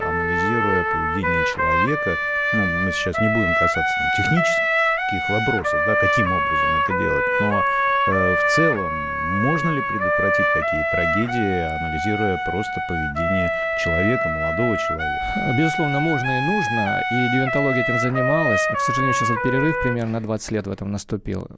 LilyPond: \new Staff \with { instrumentName = "trumpet" } { \time 4/4 \tempo 4 = 96 a'2 b'8 c''8 d''4~ | d''4 e''4 fis''4 e''4 | fis''4 d''4 cis''4 b'4 | cis''4 d''4 cis''2 |
d''4 e''4 fis''2~ | fis''4 e''2. | fis''2 gis''4 fis''4 | e''4 dis''4 cis''4 b'4 | }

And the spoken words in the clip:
анализируя поведение человека, ну мы сейчас не будем касаться там, технических этических вопросов, да, каким образом это делать, но э, в целом можно ли предотвратить такие трагедии, анализируя просто поведение человека, молодого человека? Безусловно, можно и нужно, и девентология этим занималась, но, к сожалению, сейчас вот перерыв примерно на 20 лет в этом наступил,